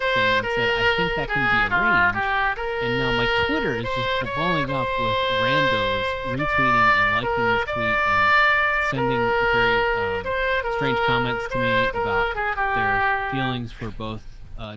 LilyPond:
\new Staff \with { instrumentName = "oboe" } { \time 4/4 \tempo 4 = 141 c''4 ais'2 gis'4 | f'4 g'4 ais'2~ | ais'4 c''4 cis''4 c''4~ | c''2. d''4~ |
d''4 ais'4 d''2~ | d''4 ais'2. | c''4 ais'2 c''4 | ais'4 gis'8 g'2~ g'8 | }